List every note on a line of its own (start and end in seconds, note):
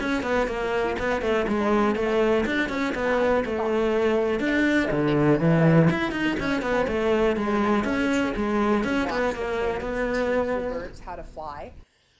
0.00 0.22 C#4
0.22 0.47 B3
0.47 0.96 A#3
0.99 1.21 B3
1.21 1.46 A3
1.48 1.95 G#3
1.95 2.44 A3
2.45 2.68 D4
2.68 2.93 C#4
2.94 3.43 B3
3.45 4.39 A3
4.39 4.89 D4
4.91 5.39 D3
5.39 5.89 E3
5.90 6.11 E4
6.11 6.36 D#4
6.39 6.61 C#4
6.61 6.86 B3
6.87 7.36 A3
7.36 7.84 G#3
7.84 8.33 C#4
8.36 8.84 G#3
8.84 9.08 C#4
9.10 9.34 B3
9.34 9.80 A#3
9.80 10.79 B3